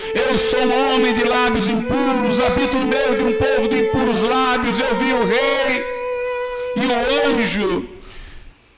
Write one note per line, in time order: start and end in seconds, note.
0.00 1.82 A4
1.82 2.76 B4
2.81 4.64 A4
4.64 5.58 A#4
5.58 6.99 B4
7.05 7.52 A#4